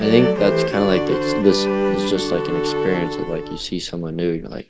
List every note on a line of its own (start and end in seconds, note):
0.00 0.36 F#3
0.00 0.71 A3
0.00 0.36 A4
0.00 0.36 D5
0.36 0.71 E3
0.36 0.71 G4
0.36 0.72 C5
0.71 1.42 D3
0.71 3.57 D4
0.71 1.42 F#4
0.71 1.07 D5
1.07 1.43 C5
1.43 2.15 G3
1.43 2.12 G4
1.43 2.14 B4
2.12 3.58 D3
2.12 3.55 F#4
2.12 3.60 A4